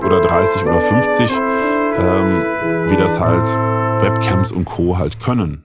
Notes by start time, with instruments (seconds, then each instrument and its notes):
0.00 tuba A3, trombone E4, horn A4, trumpet C5
0.62 tuba B3, trombone D4, trumpet D5
0.95 horn G#4
1.28 tuba C4, trombone E4, horn A4, trumpet C5
1.60 tuba D4
1.92 tuba E4, trumpet B4
2.58 tuba E3, horn G#4
2.88 trombone D4
3.21 tuba A2, trombone C4, horn E4, trumpet A4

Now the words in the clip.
oder 30 oder 50, ähm, wie das halt Webcams und Co. halt können.